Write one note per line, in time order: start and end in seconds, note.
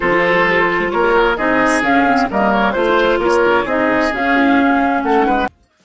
0.00 0.92 F3
0.00 1.35 F4
0.00 0.92 A4
0.00 0.90 C5
0.90 1.38 A#3
0.90 1.37 A#4
0.90 1.36 C#5
1.36 1.82 C4
1.36 1.83 D#4
1.36 2.28 G#4
1.36 1.82 D#5
1.82 2.28 C#4
1.82 2.06 C#4
1.82 2.29 F5
2.06 2.29 C4
2.30 2.75 G3
2.30 2.74 A#3
2.30 2.73 A#4
2.30 2.52 D#5
2.52 2.72 C#5
2.72 3.18 A3
2.72 3.66 F4
2.72 3.17 C5
2.72 3.19 C5
3.18 3.64 A#3
3.18 3.64 A#4
3.18 3.68 C#5
3.64 4.10 C4
3.64 4.11 D#4
3.64 5.02 G#4
3.64 4.14 D#5
4.11 5.48 C#4
4.11 5.04 C#4
4.11 5.02 F5
5.02 5.27 A3
5.02 5.26 A4
5.02 5.48 F#5
5.26 5.48 G#3
5.26 5.48 B4